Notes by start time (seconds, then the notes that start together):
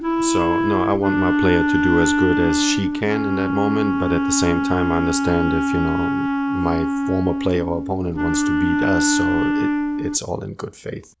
0.00 E4
0.99 D4
3.04 C#4
8.13 D4